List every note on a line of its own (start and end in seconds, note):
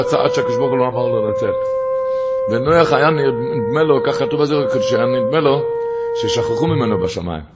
0.00 0.90 B4
0.91 2.70 C5
2.71 4.50 A#4
4.51 5.36 C5
5.36 7.15 A#4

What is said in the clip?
יצא עד שהקדוש ברוך הוא לא אמר לו לצאת. ונוח היה נדמה לו, כך כתוב הקדוש, שהיה נדמה לו ששכחו ממנו בשמיים.